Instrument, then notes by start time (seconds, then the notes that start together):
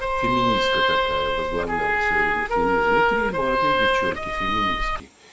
oboe
0.00 C5
1.67 G#4
2.49 A#4
3.32 C5
4.15 D#5